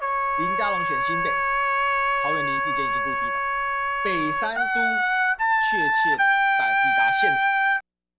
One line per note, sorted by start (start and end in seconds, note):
0.00 4.52 C#5
4.54 5.36 F#5
5.38 6.18 A5
6.18 7.80 G5